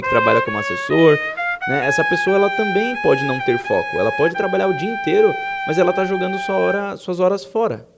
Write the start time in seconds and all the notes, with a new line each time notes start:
0.02 C5
0.45 C#5
0.89 D#5
1.36 F5
1.60 F#5
1.82 G#5
2.27 G5
2.94 G#5
3.39 G5
3.64 G#5
4.34 G5